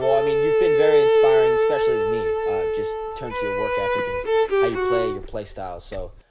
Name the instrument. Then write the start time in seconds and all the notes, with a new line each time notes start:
violin
0.00 A4
3.30 B4
4.25 A4
4.49 G4
4.74 F#4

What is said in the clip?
Well, I mean, you've been very inspiring, especially to me, uh, just in terms of your work ethic and how you play, your play style. So